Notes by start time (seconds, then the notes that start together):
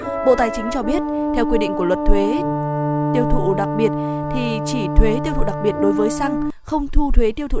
0.00 C#4 E4 A4 E5
0.81 D4 F#5
2.37 D3
5.76 D4